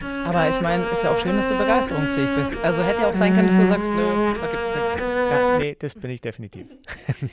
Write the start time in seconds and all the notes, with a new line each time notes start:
0.01 C#4
0.33 C4
0.64 A#3
1.26 C4
1.89 C#4
2.53 A#3
3.13 F#3
3.74 G#3
4.35 A#3
4.98 B3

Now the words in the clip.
Aber ich meine, ist ja auch schön, dass du begeisterungsfähig bist. Also hätte ja auch sein können, dass du sagst, nö, da gibt's nichts. Na, nee, das bin ich definitiv.